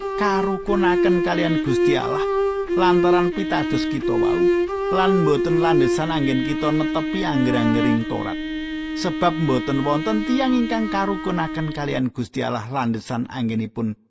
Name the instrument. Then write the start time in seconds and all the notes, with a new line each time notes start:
viola
0.00 G4
0.67 F4
1.31 D#4
1.66 F4
2.00 G4
2.68 F4
3.32 D#4
4.02 F4
4.67 G4
5.34 F4
6.00 D#4
7.32 D4
7.98 D#4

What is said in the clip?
karukunaken kalian Gusti Allah lantaran pitados kita wau lan mboten landesan anggen kita netepi angger-anggering Torat. sebab mboten wonten tiang ingkang karukunaken kalian Gusti Allah landesan anggenipun